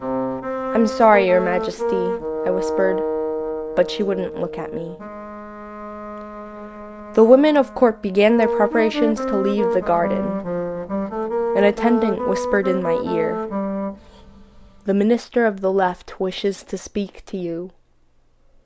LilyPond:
\new Staff \with { instrumentName = "bassoon" } { \time 4/4 \tempo 4 = 138 c4 c'4. ais8 a4 | ais4 dis2.~ | dis2.~ dis8 gis8~ | gis1~ |
gis2. ais4 | dis'8 d'8 c'4 ais8 gis8 g4 | f4 g8 a8 ais4 a4 | b4 c'8 b8 a4 g4 | }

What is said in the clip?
I'm sorry, Your Majesty, I whispered, but she wouldn't look at me. The women of court began their preparations to leave the garden. An attendant whispered in my ear. The minister of the left wishes to speak to you.